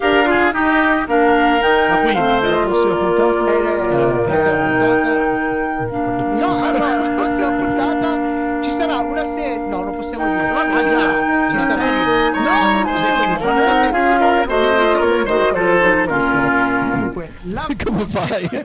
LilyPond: <<
  \new Staff \with { instrumentName = "flute" } { \time 4/4 \tempo 4 = 112 f''4 dis''4 f''4 g''4 | f''8 dis''8 d''2. | g''2. f''4~ | f''1~ |
f''2. g''4~ | g''2 gis''4 ais''4 | gis''4 fis''4 f''4 dis''4 | cis''8 dis''8 c''4 ais'2 | }
  \new Staff \with { instrumentName = "oboe" } { \time 4/4 ais'8 gis'8 g'4 ais'2 | c''4 ais'2.~ | ais'1~ | ais'1~ |
ais'1~ | ais'2 dis''4 cis''4 | c''4 ais'4 gis'8 ais'8 c''4 | ais'8 c''8 a'4 f'2 | }
  \new Staff \with { instrumentName = "clarinet" } { \time 4/4 g'8 f'8 dis'4 d'4 dis'4 | c'8 f'2.~ f'8 | dis'2. d'4~ | d'1~ |
d'2. dis'4~ | dis'1~ | dis'4 cis'8 dis'8 f'4 fis'8 f'8~ | f'8 fis'8 f'8 dis'8 cis'2 | }
  \new Staff \with { instrumentName = "bassoon" } { \time 4/4 d'4 dis'4 ais4 dis4 | a4 ais2 ais,4 | dis2. ais4~ | ais1~ |
ais2. dis'4 | dis4 dis'8 cis'8 c'8 ais8 gis8 g8 | gis4 ais8 c'8 cis'4 a4 | ais8 dis8 f4 ais,2 | }
>>